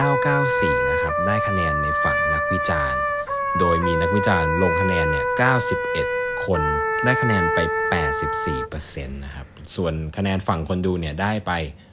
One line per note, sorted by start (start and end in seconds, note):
0.00 1.08 B4
1.08 3.26 D5
3.27 3.81 C#5
3.81 6.53 B4
6.53 8.71 A4